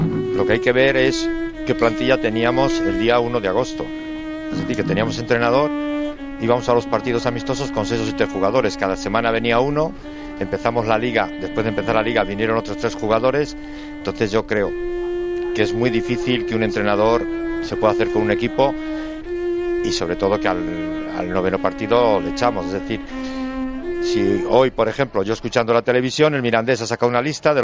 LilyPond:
\new Staff \with { instrumentName = "viola" } { \time 4/4 \tempo 4 = 78 fis'4 e'4 dis'4 e'4 | dis'2. d'4 | cis'1~ | cis'4 d'2.~ |
d'2. f'4~ | f'2 e'4 f'4 | dis'4 f'4 dis'2 | cis'2 c'4 f'4 | }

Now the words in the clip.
lo que hay que ver es qué plantilla teníamos el día 1 de agosto. Es decir, que teníamos entrenador, íbamos a los partidos amistosos con 6 o 7 jugadores. Cada semana venía uno, empezamos la liga, después de empezar la liga vinieron otros tres jugadores. Entonces yo creo que es muy difícil que un entrenador se pueda hacer con un equipo y sobre todo que al, al noveno partido le echamos. Es decir, si hoy, por ejemplo, yo escuchando la televisión, el Mirandés ha sacado una lista de